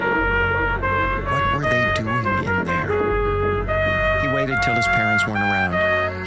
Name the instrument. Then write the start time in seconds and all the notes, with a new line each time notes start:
trumpet
0.00 A#4
0.81 C5
1.25 C#5
1.62 D#5
2.05 C#5
2.24 C5
2.46 A#4
2.67 C5
2.88 G#4
3.67 D#5
4.49 F5
5.33 G5
5.71 D#5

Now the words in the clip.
What were they doing in there? He waited till his parents weren't around.